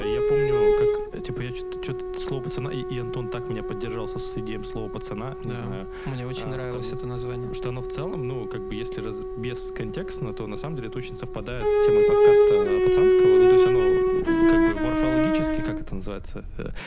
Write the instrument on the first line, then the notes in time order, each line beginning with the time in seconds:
viola
0.00 G#4
1.06 F#4
11.60 G#4
12.65 F#4
14.25 E4
14.74 D#4